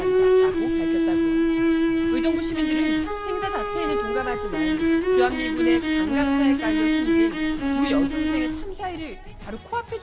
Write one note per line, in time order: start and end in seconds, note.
0.00 0.50 F#4
0.53 2.54 E4
2.54 3.04 D#4
3.05 4.53 G#4
4.53 4.78 D#4
4.79 5.02 E4
5.02 5.27 F#4
5.31 5.57 D#4
5.57 5.82 E4
5.82 6.07 D#4
6.07 6.58 C#4
6.58 7.06 D#4
7.06 7.31 E4
7.32 7.57 D#4
7.59 8.09 C#4
8.10 8.60 D#4